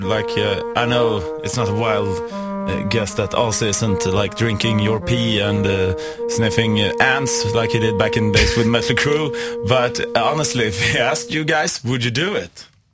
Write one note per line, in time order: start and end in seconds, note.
0.02 0.76 A#3
0.76 1.53 D#3
1.56 2.29 A#3
2.29 3.06 G3
3.07 3.84 G#3
3.85 4.23 A#3
4.25 4.61 G#3
4.61 4.99 G3
4.99 5.38 F3
5.40 6.15 D#3
6.15 11.53 A#3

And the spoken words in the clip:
Like, uh, I know it's not a wild uh, guess that Ozzy isn't uh, like drinking your pee and uh, sniffing uh, ants like he did back in the days with Mötley Crüe. But uh, honestly, if he asked you guys, would you do it?